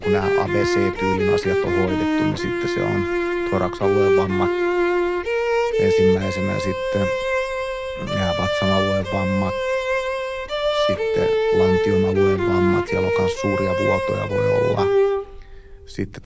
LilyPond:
\new Staff \with { instrumentName = "violin" } { \time 4/4 \tempo 4 = 126 gis'8 g'8 f'4 ais'8 gis'8 g'8 f'8 | dis'4 f'2. | g'4 f'2 ais'4 | a'4 c''2.~ |
c''4 d''2 c''4~ | c''2 d''4 a'4~ | a'4. g'8 f'4 ais'4 | c''2 b'4 g'4 | }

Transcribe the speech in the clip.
kuin nämä ABC-tyylin asiat on hoidettu, niin sitten se on thorax-alueen vammat ensimmäisenä sitten ja vatsan alueen vammat, sitten lantion alueen vammat, siellä on myös suuria vuotoja voi olla. Sitten